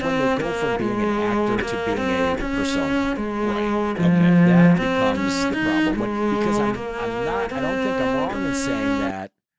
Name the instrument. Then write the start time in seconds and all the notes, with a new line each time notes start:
cello
0.00 C4
0.40 A#3
0.79 G#3
1.61 A#3
1.96 C4
2.41 C#4
3.16 G#3
3.98 F3
4.77 C4
5.15 C#4
5.53 D#4
5.96 G#3
6.75 A#3
7.50 C4
8.33 C#4